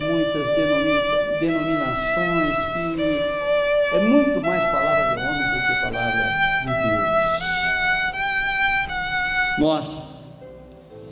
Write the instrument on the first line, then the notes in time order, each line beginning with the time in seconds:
violin
0.00 D5
1.47 E5
2.98 D5
4.43 E5
5.16 F#5
5.93 G5
6.67 E5
7.39 F#5
8.12 G5
8.88 F#5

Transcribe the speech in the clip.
muitas denominações que é muito mais palavra de homem do que palavra de Deus. Nós,